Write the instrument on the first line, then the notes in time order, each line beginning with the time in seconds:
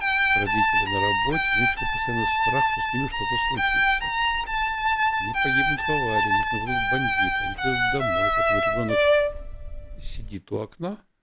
violin
0.00 G5
0.46 A5
0.86 A#5
1.31 G5
1.76 A5
3.11 A#5
3.57 G5
4.00 A#5
4.46 A5
5.34 G5
5.77 A5
6.66 G5
7.57 F#5
7.99 E5
8.88 D5